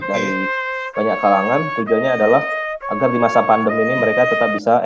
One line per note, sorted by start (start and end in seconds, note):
0.01 0.93 C5
0.94 1.86 C#5
1.86 2.78 D#5
2.81 3.68 C#5
3.68 4.59 D#5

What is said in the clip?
Oke. dari banyak kalangan. Tujuannya adalah agar di masa pandemi ini mereka tetap bisa